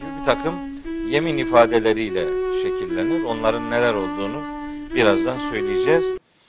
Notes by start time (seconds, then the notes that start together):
0.00 C#4
0.85 E4
2.07 F#4
2.88 E4
3.27 D4
4.90 E4
5.34 D4
5.55 F#4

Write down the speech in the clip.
gibi bir takım yemin ifadeleriyle şekillenir. Onların neler olduğunu birazdan söyleyeceğiz.